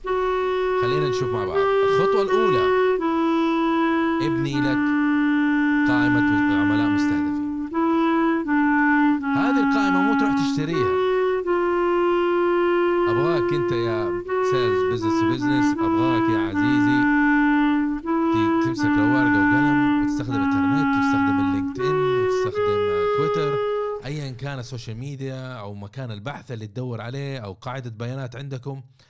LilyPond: \new Staff \with { instrumentName = "clarinet" } { \time 4/4 \tempo 4 = 80 fis'2 g'4 fis'4 | e'2 d'2~ | d'2~ d'16 e'4 d'8.~ | d'16 cis'2 fis'4 f'8.~ |
f'2. fis'4 | e'8 d'8 e'4 d'2 | e'4 d'2 cis'4~ | cis'4 fis'4 gis'2 | }